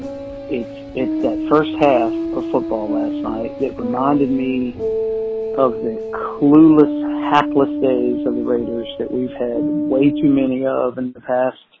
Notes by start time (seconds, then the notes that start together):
0.00 C#4
0.95 D#4
1.90 E4
2.85 D4
3.33 C#4
3.80 B3
4.77 A3
6.67 D4
8.59 C#4
9.53 D4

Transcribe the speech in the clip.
It's it's that first half of football last night that reminded me of the clueless, hapless days of the Raiders that we've had way too many of in the past